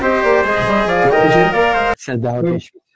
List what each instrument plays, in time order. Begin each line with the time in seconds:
0.00 bassoon C4, cello G4, trumpet C5, flute D#5
0.22 bassoon A#3, flute D5
0.44 bassoon G#3, cello G#4, flute D#5
0.66 bassoon G3
0.85 bassoon F3, trumpet D5, flute F5
1.10 bassoon D#3, cello A#4, trumpet D#5, flute G5
1.51 bassoon A#3, trumpet D5, flute F5
1.73 bassoon G#3, trumpet C5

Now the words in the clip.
What was it? I said that would be oh.